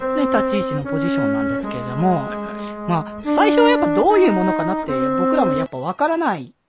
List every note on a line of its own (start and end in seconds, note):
0.00 0.81 C4
0.84 1.62 C#4
1.62 3.23 G#3
3.23 4.04 D4
4.08 4.87 D#4
4.87 5.66 C4